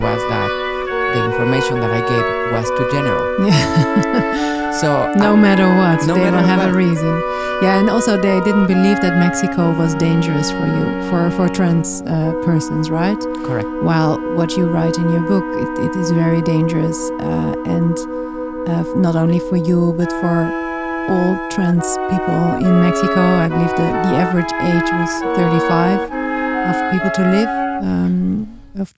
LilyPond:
<<
  \new Staff \with { instrumentName = "flute" } { \time 4/4 \tempo 4 = 69 d''4 fis''4. e''8 d''4 | e''4 fis''4 b'4 cis''4 | d''4 dis''4 f''4 fis''4~ | fis''1~ |
fis''1~ | fis''2. gis''4~ | gis''4 fis''4 e''4 fis''4 | gis''4 fis''4 gis''8 fis''8 e''8 fis''8 | }
  \new Staff \with { instrumentName = "oboe" } { \time 4/4 b'4 cis''8 b'8 cis''4 b'4 | a'2 gis'4 ais'4 | b'4. ais'8 gis'4 ais'4~ | ais'2 b'2~ |
b'1~ | b'1~ | b'2 cis''4 b'8 a'8 | gis'4 cis''4 gis'2 | }
  \new Staff \with { instrumentName = "clarinet" } { \time 4/4 fis'1 | e'4 d'4 e'2 | fis'2 cis'2~ | cis'2 dis'2~ |
dis'1~ | dis'2. e'4~ | e'4 fis'4 gis'4 fis'4 | e'2 dis'4 cis'4 | }
  \new Staff \with { instrumentName = "bassoon" } { \time 4/4 b4 ais2 b4 | cis'4 d'2 cis'4 | b2 cis'4 fis4~ | fis2 b2~ |
b1~ | b2. e'4~ | e'4 dis'4 cis'4 dis'4 | e'4 ais4 c'4 cis'4 | }
>>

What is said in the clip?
was that the information that I gave was too general. Yeah. So no uh, matter what, no they will have a reason. Yeah, and also they didn't believe that Mexico was dangerous for you, for for trans uh, persons, right? correct. While what you write in your book, it, it is very dangerous, uh, and uh, not only for you, but for all trans people in Mexico. I believe the the average age was thirty five of people to live. Um, of